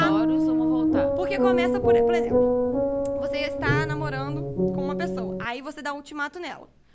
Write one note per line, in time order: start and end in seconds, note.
0.00 0.91 D#4
0.93 1.37 C#4
1.37 1.83 B3
1.83 2.29 A#3
2.31 2.72 B3
2.72 3.63 C#4
3.68 4.56 C#3
4.56 5.45 F#3